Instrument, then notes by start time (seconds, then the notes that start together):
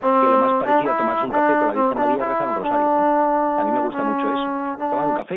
trombone
0.01 C4
0.64 D4
0.85 E4
1.31 D4
1.73 C4
1.97 D4
2.20 E4
2.62 D4
3.91 C#4
4.78 D4